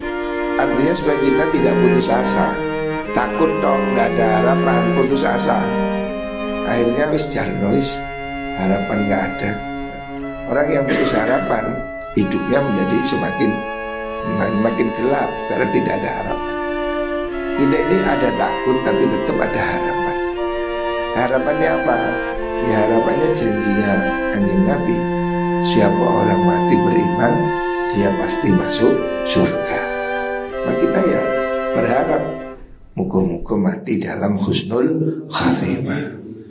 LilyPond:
<<
  \new Staff \with { instrumentName = "violin" } { \time 4/4 \tempo 4 = 59 ais'2. c''4 | cis''4 dis''2 f''4~ | f''2 e''2 | gis''2 a''2~ |
a''4~ a''16 ais''4.~ ais''16 a''4 | ais''4 g''4 a''4 g''4 | a''1~ | a''4 g''4 e''2 | }
  \new Staff \with { instrumentName = "violin" } { \time 4/4 f'4 g'8 gis'8 ais'4 gis'4~ | gis'4 ais'4 gis'2~ | gis'1 | cis''1 |
d''4 e''4 c''2 | d''4 c''2.~ | c''1 | d''2 c''2 | }
  \new Staff \with { instrumentName = "viola" } { \time 4/4 d'4 dis'2. | f'4 ais4 c'4 cis'4~ | cis'1 | e'1 |
f'2 g'4 f'4~ | f'4 e'4 f'4. e'8 | f'1~ | f'4 g'2. | }
  \new Staff \with { instrumentName = "cello" } { \time 4/4 ais4 dis8 f8 g8 dis8 gis8 g8 | f4 g4 gis4 cis4~ | cis1 | cis'4 a2. |
d'4 cis'8 d'8 e'4 f'4 | ais4 c'8 ais8 a8 ais8 c'4 | f2. f'8 e'8 | d'8 c'8 b4 c'2 | }
>>